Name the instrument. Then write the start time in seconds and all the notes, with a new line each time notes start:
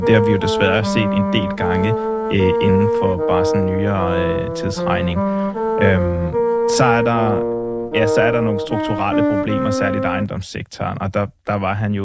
bassoon
0.00 A#3
0.39 A3
0.81 G3
1.56 A3
2.37 A#3
3.16 D#3
3.94 E3
4.75 F3
5.14 G3
5.53 A3
5.92 F3
6.31 A#3
7.12 A#2
7.90 D#3
8.68 D#4
9.09 D4
9.47 C4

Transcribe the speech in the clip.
Det har vi jo desværre set en del gange øh, inden for bare sådan nyere øh, tidsregning. Øhm, så er der ja, så er der nogle strukturelle problemer, særligt ejendomssektoren, og der, der var han jo